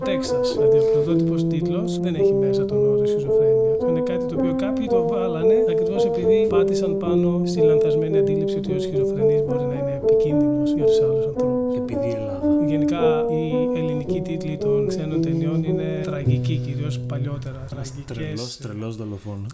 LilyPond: \new Staff \with { instrumentName = "tuba" } { \time 4/4 \tempo 4 = 111 c'8 b8 a4 e4 f4 | g4 gis4 a4 b4 | c'4 ais4 a4 ais8 a8 | g4 f4 a4 g4 |
fis8 g8 a8 b8 cis'8 a8 d'4 | a4 b4 cis'4 d'4 | ais4 b4 fis4 gis8 fis8 | e4 fis4 b,2 | }